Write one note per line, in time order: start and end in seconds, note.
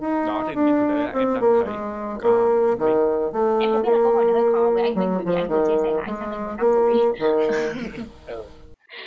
0.00 0.54 D#4
0.54 1.09 D4
1.13 1.39 C4
1.39 1.64 A#3
1.64 2.19 G#3
2.22 2.77 A#3
2.78 3.32 D#3
3.32 3.84 A3
3.84 4.94 A#3
4.94 5.22 F#3
5.25 5.47 F3
5.47 6.03 D#3
6.06 6.59 G#3
6.59 7.14 A#3
7.19 7.74 D#3